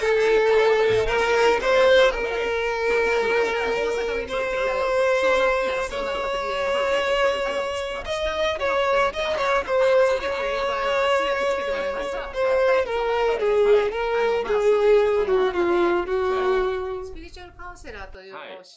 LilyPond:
\new Staff \with { instrumentName = "violin" } { \time 4/4 \tempo 4 = 112 a'2 ais'4 c''4 | ais'1 | c''2. cis''4~ | cis''2. dis''4 |
cis''4 dis''8 cis''8 c''4 cis''4~ | cis''2. c''4 | ais'4 gis'4 ais'4 gis'4~ | gis'8 fis'8 f'4 fis'2 | }